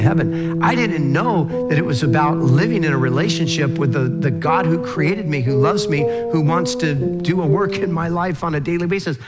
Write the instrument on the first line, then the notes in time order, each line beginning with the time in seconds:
tuba
0.00 E3
1.50 B3
2.02 E3
4.45 B3
4.94 F#3
5.46 G#3
5.97 A#3
6.45 B3
7.00 F3
7.45 G3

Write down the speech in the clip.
heaven. I didn't know that it was about living in a relationship with the, the God who created me, who loves me, who wants to do a work in my life on a daily basis.